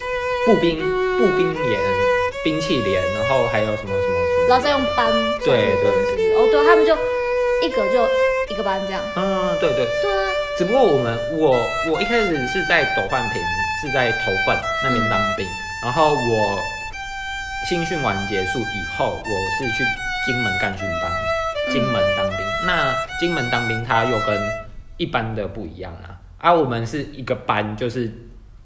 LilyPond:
\new Staff \with { instrumentName = "violin" } { \time 4/4 \tempo 4 = 78 b'4 fis'4 b'4 cis''4~ | cis''4 b'4 d''4 b'4 | a'4 b'4 c''4 d''4~ | d''2. e''8 f''8 |
g''4 a''4 g''4 e''4 | a''2 g''2~ | g''4 a''8 g''8 fis''4 e''4 | d''4 e''4 fis''4 e''4 | }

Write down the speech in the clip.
步兵步兵连、兵器连，然后还有什么什么什么，然后再用班下对。对？哦，对，他们就一个就一个班这样。嗯，对对，对啊，只不过我们我我一开始是在斗焕平，是在头份那边当兵，然后我新训完结束以后，我是去金门干训班，金门当兵。那金门当兵，他又跟一般的不一样啊，啊，我们是一个班，就是